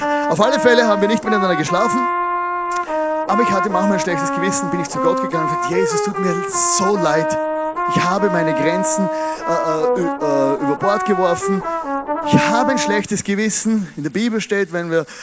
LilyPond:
\new Staff \with { instrumentName = "trombone" } { \time 4/4 \tempo 4 = 147 d'4 dis'2 fis'4 | f'2. dis'4 | f'4 dis'4 cis'2 | c'4 f'4 ais'8 gis'8 g'4 |
f'4 dis'2 f'4 | dis'2. e'4 | b8 cis'8 dis'4 cis'8 fis'4. | g'8 e'8 cis'8 d'16 e'16 d'2 | }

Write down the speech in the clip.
Auf alle Fälle haben wir nicht miteinander geschlafen. Aber ich hatte manchmal ein schlechtes Gewissen, bin ich zu Gott gegangen und gesagt, Jesus, tut mir so leid. Ich habe meine Grenzen äh, äh, äh, über Bord geworfen. Ich habe ein schlechtes Gewissen. In der Bibel steht, wenn wir,